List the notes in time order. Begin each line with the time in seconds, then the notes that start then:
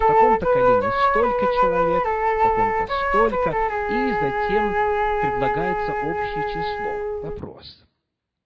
0.00 A4
0.43 B4
0.81 C#5
1.22 B4
2.04 A4
2.88 C#5
3.30 B4
3.51 A4
3.69 G#4